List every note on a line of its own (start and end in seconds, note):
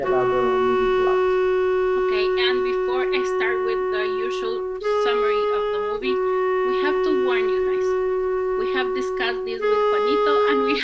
0.02 4.81 F#4
4.81 6.00 G#4
6.00 9.59 F#4
9.59 10.79 G#4